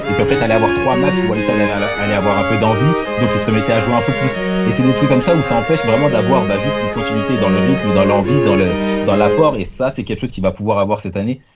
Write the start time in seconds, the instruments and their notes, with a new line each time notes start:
0.00 cello C#3, viola C#4, violin G#4 F5
0.27 viola D#4, violin F#5
0.45 cello C#4, viola F4, violin C#5 G#5
0.87 cello F#3, viola F#4, violin A#5
1.13 viola F4
1.31 cello G#3, viola D#4, violin C5 G#5
1.74 cello A#3, viola G#4, violin D5 F#5
1.98 cello C4, violin D#5
2.18 cello C#4, violin C#5 F5
2.62 cello D#4, viola G4, violin A#4 D#5
3.04 cello G#3, viola G#4, violin C5
3.47 cello C#4, violin C#5 F5
3.70 cello C4
3.91 cello A#3, viola A#4
4.12 cello G#3
4.33 cello F#3, violin D#5
4.78 cello G#3, viola G#4, violin C5
5.21 cello C#4, violin C#5 F5
5.42 cello C4
5.65 cello A#3, viola A#4
5.87 cello G#3
6.06 cello F#3, violin D#5
6.50 cello G#3, viola G#4, violin C5
6.93 cello C#4, violin C#5 F5
7.14 violin D#5
7.36 cello F#3, viola A#4
7.77 cello G#3, viola G#4, violin C5
8.02 viola F#4
8.22 cello C#3, viola F4, violin G#4 C#5
8.64 cello G3, viola D#4, violin A#4 D#5
9.09 cello G#3, violin G#4 C5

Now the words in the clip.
Et puis après, tu allais avoir trois matchs où Whiteside avait, allait avoir un peu d'envie, donc il se remettait à jouer un peu plus. Et c'est des trucs comme ça où ça empêche vraiment d'avoir bah, juste une continuité dans le rythme, dans l'envie, dans le dans l'apport. Et ça, c'est quelque chose qu'il va pouvoir avoir cette année.